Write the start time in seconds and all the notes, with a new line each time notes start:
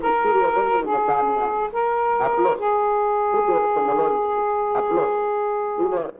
0.01 A#4
0.84 G#4
1.72 A#4
2.57 G#4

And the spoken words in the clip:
μυστήριο δεν είναι μετάνοια απλώς, ούτε εξομολόγησης απλώς. Είναι